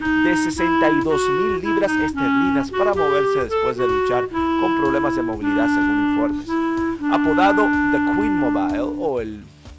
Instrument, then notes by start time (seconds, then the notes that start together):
clarinet
0.00 D#4
0.55 E4
1.07 F#4
1.61 E4
1.84 D#4
2.13 C#4
2.70 F#4
2.93 G4
3.47 A4
3.75 F#4
4.30 E4
5.39 D4
6.44 E4
6.97 D4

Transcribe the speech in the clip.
de 62 mil libras esterlinas para moverse después de luchar con problemas de movilidad según informes apodado The Queen Mobile o el,